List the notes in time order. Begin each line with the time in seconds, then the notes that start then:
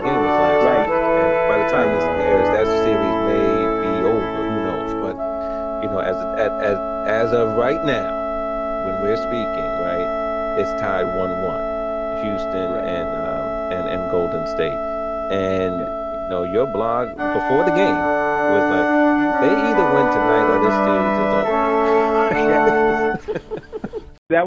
0.00 D3 F#4 A4 D5
0.85 E3 E4 B4
1.73 E2 G#4
2.15 D4
2.55 A2 A4
2.61 C#4 E4
5.16 A3 A4 E5
17.15 D4 F#5
17.99 D3
18.88 D4
19.31 C#4
19.72 B3 B4
20.19 A3
20.60 G3 E5
21.44 A3 C#4 A4
22.28 D3 A3 F#5